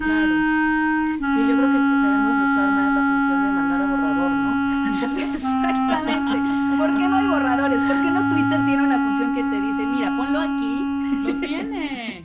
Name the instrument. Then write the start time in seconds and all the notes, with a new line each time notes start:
clarinet
0.00 D#4
1.18 C#4
5.40 C4
6.01 C#4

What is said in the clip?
Claro. Sí, yo creo que debemos de usar más la función de mandar a borrador, ¿no? Exactamente. ¿Por qué no hay borradores? ¿Por qué no Twitter tiene una función que te dice, mira, ponlo aquí? Lo tiene.